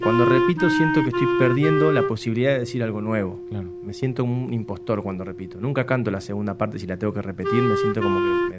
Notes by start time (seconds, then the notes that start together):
0.00 F4
0.55 D#4
1.10 F4
1.59 G4
2.11 F4
7.42 G4
7.98 F4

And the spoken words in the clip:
Cuando repito siento que estoy perdiendo la posibilidad de decir algo nuevo. Claro. Me siento un impostor cuando repito. Nunca canto la segunda parte si la tengo que repetir, me siento como que me